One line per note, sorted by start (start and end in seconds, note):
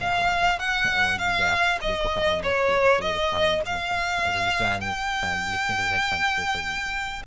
0.00 0.59 F5
0.59 1.18 F#5
1.18 1.79 F5
1.81 2.41 D#5
2.43 3.01 C#5
3.01 3.61 D#5
3.65 4.80 F5
4.80 7.23 G5